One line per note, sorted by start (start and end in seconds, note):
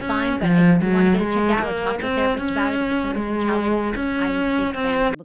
0.00 0.39 C#4
0.41 0.80 F3
0.81 1.19 F#3
1.19 1.58 G#3
1.59 1.99 A#3
2.02 2.38 C4
2.38 3.15 C#4
3.15 3.94 G#3
3.95 4.74 C#4
4.74 5.13 C4